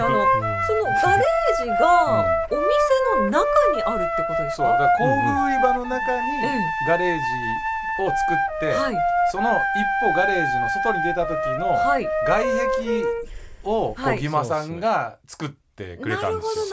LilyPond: \new Staff \with { instrumentName = "flute" } { \time 4/4 \tempo 4 = 145 c''4 e''4 g''4 e''4 | f''4 e''4 d''4 c''4 | d''4 e''2 f''4 | gis''4 g''4 a''2~ |
a''2.~ a''8 g''8~ | g''8 dis''4 f''4 g''4.~ | g''2. dis''4 | f''4 dis''4 c''4 ais'4 | }